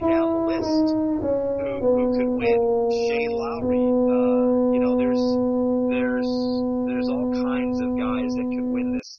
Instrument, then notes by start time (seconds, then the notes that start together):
tuba
0.00 E4
0.61 D#4
1.21 C#4
1.80 B3
2.41 A#3
3.61 B3